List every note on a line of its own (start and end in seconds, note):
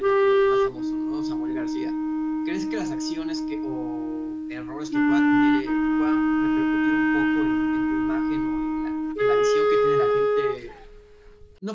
0.00 0.69 G4
0.69 4.91 D#4
4.91 5.62 D4
5.62 9.15 D#4
9.16 10.57 G#4